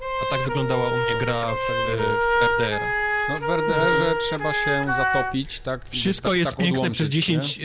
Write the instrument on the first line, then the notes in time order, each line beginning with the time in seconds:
oboe
0.00 C5
0.48 A#4
1.47 C5
1.97 A#4
2.70 G#4
3.41 A#4
4.39 G#4
4.86 F#4